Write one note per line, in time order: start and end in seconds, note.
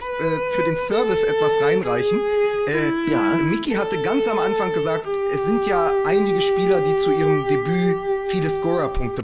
0.00 0.89 B4
0.89 1.82 A4
1.83 2.73 G#4
2.73 3.65 E4
3.69 5.03 A4
5.03 9.19 G4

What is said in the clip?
äh, für den Service etwas reinreichen? Äh, ja. Mickey hatte ganz am Anfang gesagt, es sind ja einige Spieler, die zu ihrem Debüt viele Scorer-Punkte